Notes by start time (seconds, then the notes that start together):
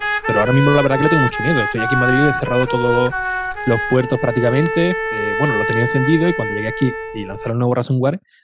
0.00 G#4
0.23 A4
0.44 B4
0.89 A4
1.31 G#4
1.76 F#4
2.44 B4
2.66 A#4
3.10 F#4
3.54 G#4
3.99 A4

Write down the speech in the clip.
Pero ahora mismo la verdad que le tengo mucho miedo. Estoy aquí en Madrid, he cerrado todos los puertos prácticamente. bueno, lo tenía encendido y cuando llegué aquí y lanzaron el nuevo ransomware,